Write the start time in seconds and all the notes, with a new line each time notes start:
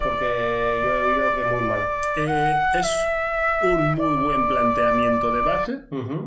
0.00 D5
2.26 F#5
2.83 E5
3.98 D5